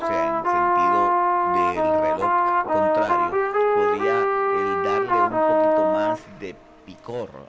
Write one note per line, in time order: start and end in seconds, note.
0.00 0.44 E4
0.44 1.75 F4
1.75 2.19 D#4
2.21 2.65 F4
2.68 3.08 D#4
3.08 3.30 F4
3.31 3.53 G4
3.53 3.97 G#4
3.99 5.08 G4
5.08 5.30 F4
5.31 6.19 D#4